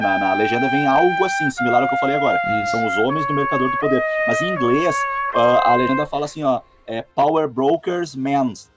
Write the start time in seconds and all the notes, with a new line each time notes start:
0.00 G5
1.57 F5
3.08 C#5
3.81 D#5
4.56 C#5
5.33 C5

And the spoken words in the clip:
Na, na, legenda vem algo assim, similar ao que eu falei agora. Isso. São os homens do mercador do poder. Mas em inglês, uh, a legenda fala assim, ó, é Power Brokers Men,